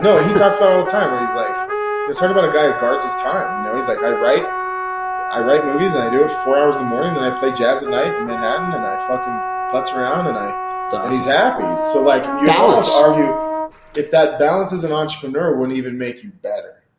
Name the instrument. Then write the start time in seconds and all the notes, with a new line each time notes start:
trombone
0.01 G#4
0.85 F#4
1.68 G#4
2.16 F#4
3.96 G#4
4.40 F#4
7.84 G#4
8.28 F#4
11.35 E4
11.59 D#4
12.21 C#4
12.65 D#4
12.76 E4
12.85 D#4